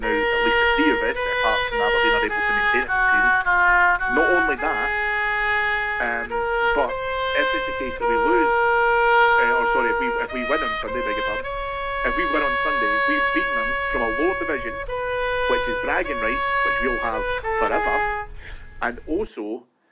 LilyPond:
\new Staff \with { instrumentName = "oboe" } { \time 4/4 \tempo 4 = 105 ais'2 b'4 ais'4 | gis'4 fis'4 f'4 fis'4 | gis'2. ais'4 | c''2 ais'2~ |
ais'2 dis''4 c''4 | cis''1~ | cis''2 b'2 | cis''2 b'8 a'8 gis'4 | }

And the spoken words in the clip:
now at least the three of us, if Hearts and Aberdeen are able to maintain it next season. Not only that, um, but if it's the case that we lose, uh, or sorry, if we if we win on Sunday, beg your pardon, if we win on Sunday, we've beaten them from a lower division, which is bragging rights, which we'll have forever, and also